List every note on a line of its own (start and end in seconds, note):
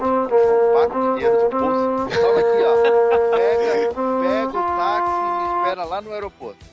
0.00 0.28 C4
0.28 0.89 A#3
0.92 1.20 C4
1.20 1.49 A#3
1.49 2.10 C4
2.12 3.93 A#3
3.93 4.53 C4
4.53 5.74 F4